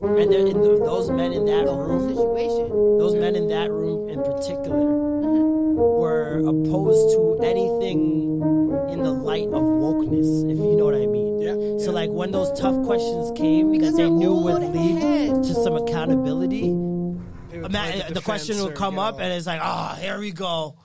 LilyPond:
\new Staff \with { instrumentName = "tuba" } { \time 4/4 \tempo 4 = 112 gis8 g8 gis8 ais8 c'8 gis8 cis'8 c'8 | ais4 gis2~ gis8. cis'16~ | cis'8. d'4 dis'4 ais4 dis16~ | dis8. a4 ais4 dis4 dis'16~ |
dis'16 cis'8 c'8 gis8 dis'4 dis4 gis16~ | gis2. cis'8 c'8 | ais4 dis'4 e'4 f'8 e'8 | d'8 c'8 ais4 c'4 f4 | }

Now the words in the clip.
And there, and th- those men in that the whole room, situation. those men in that room in particular, Mm-hmm. were opposed to anything in the light of wokeness, if you know what I mean. Yeah, So like when those tough questions came Because that they knew would lead heads. to some accountability, They would ima- play the, question would come up and it's like, oh, here we go.